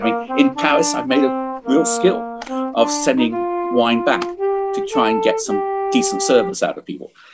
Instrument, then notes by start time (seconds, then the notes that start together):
saxophone
0.00 A#3
0.27 C4
0.54 D4
1.06 C4
1.62 A#3
2.46 C4
2.73 D4
3.14 D#4
3.28 F4
4.35 G4
4.89 A4
5.44 G4